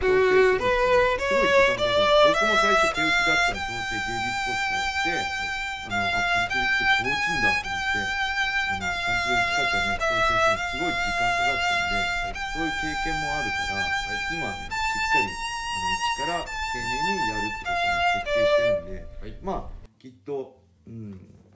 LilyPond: \new Staff \with { instrumentName = "violin" } { \time 4/4 \tempo 4 = 102 fis'4 b'4 cis''4 d''4 | e''4 f''4 g''2~ | g''2 f''4 g''4 | gis''4 g''2 f''4~ |
f''4 e''4 f''2~ | f''4 g''2.~ | g''4 a''4 ais''2 | a''2 f''4 d''4 | }